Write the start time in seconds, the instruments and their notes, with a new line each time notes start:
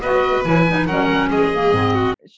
0.00 double bass B3, clarinet F#4, violin B4, oboe D#5
0.44 double bass E3, clarinet E4, oboe G#5
0.67 clarinet D#4
0.86 double bass F#3, clarinet C#4, violin A#4, oboe F#5
1.29 double bass G#3, violin G#4, oboe D#5
1.53 clarinet A#3
1.72 double bass G#2, clarinet C4
1.94 violin F#4